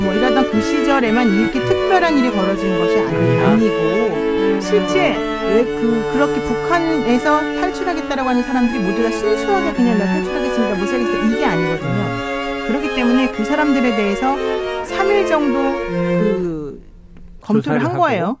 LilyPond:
<<
  \new Staff \with { instrumentName = "violin" } { \time 4/4 \tempo 4 = 117 d''4 e''4 fis''4 d''4 | e''8 d''8 cis''4 b'4 cis''4 | a'4 d''4 e''4 fis''4~ | fis''1 |
gis''2 fis''4 a''4 | gis''2 fis''4 f''4~ | f''4 gis''4 f''2 | dis''4 f''8 dis''8 cis''4 c''4 | }
  \new Staff \with { instrumentName = "violin" } { \time 4/4 a'2. b'4~ | b'4 a'4 gis'4 a'4 | e'4 fis'4 a'2~ | a'1 |
b'4 cis''2. | d''4 cis''4 a'8 b'8 cis''4~ | cis''4 dis''4 cis''2 | a'8 ais'8 c''4 ais'4. a'8 | }
  \new Staff \with { instrumentName = "viola" } { \time 4/4 fis'4 e'4 d'8 e'8 fis'4 | e'1 | cis'4 d'4. cis'8 d'4~ | d'1~ |
d'4 e'4 cis'4 fis'4~ | fis'4 f'4 fis'4 gis'4~ | gis'2.~ gis'8 fis'8~ | fis'4 f'2. | }
  \new Staff \with { instrumentName = "cello" } { \time 4/4 d'4 cis'4 d'8 cis'8 b8 a8 | gis4 a4 e4 a4~ | a8 g8 fis8 d8 a4 d4~ | d2 d'4 cis'4 |
b4 a4. gis8 fis4 | b4 cis'8 d'4. cis'4~ | cis'4 c'4 cis'4 ais4 | c'8 ais8 a4 ais4 f4 | }
>>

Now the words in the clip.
뭐 일하던 그 시절에만 이렇게 특별한 일이 벌어진 것이 아니, 아니고 실제 왜 그 그렇게 북한에서 탈출하겠다라고 하는 사람들이 모두 다 순수하게 그냥 나 탈출하겠습니다 못 살겠습니다 이게 아니거든요. 음. 그렇기 때문에 그 사람들에 대해서 3일 정도 그 검토를 한 거예요.